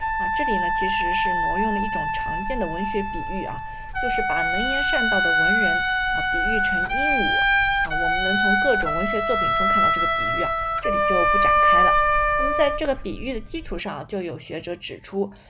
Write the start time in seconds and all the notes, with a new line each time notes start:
0.00 A5
3.94 F#5
6.89 G5
7.90 F#5
8.85 E5
10.83 D5